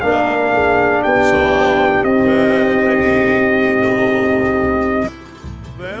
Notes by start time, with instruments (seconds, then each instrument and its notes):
0.00 tuba A#3, trombone D4, horn A#4, trumpet F5
0.53 horn G#4
1.01 tuba B3, horn G4, trumpet G5
2.03 tuba C4, trombone D#4, trumpet D#5